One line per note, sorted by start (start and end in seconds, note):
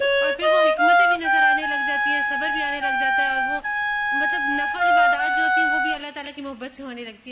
0.00 0.39 C#5
0.41 0.77 D#5
0.77 1.17 F5
1.23 1.60 G5
1.60 2.80 G#5
2.80 3.60 G5
3.63 4.78 G#5
4.78 5.17 F5
5.17 5.97 F#5